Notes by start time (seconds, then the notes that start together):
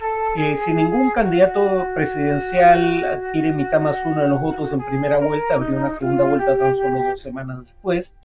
0.00 A4
0.37 G#4
1.21 F#4
4.78 G#4
5.20 A#4
5.59 D#4
6.00 F4
6.39 G4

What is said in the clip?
eh, si ningún candidato presidencial adquiere mitad más uno de los votos en primera vuelta, habría una segunda vuelta tan solo dos semanas después,